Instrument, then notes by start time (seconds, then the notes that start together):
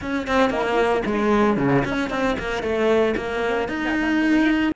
cello
0.01 C#4
0.27 C4
0.50 A#3
1.05 G#3
1.56 C#3
1.84 C#4
2.10 C4
2.39 A#3
2.62 A3
3.16 A#3
3.68 D#4